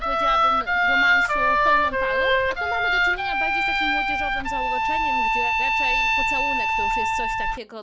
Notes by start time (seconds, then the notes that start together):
0.00 E5
0.66 F5
1.28 D5
1.91 C5
2.55 F5
3.17 G5
4.44 A5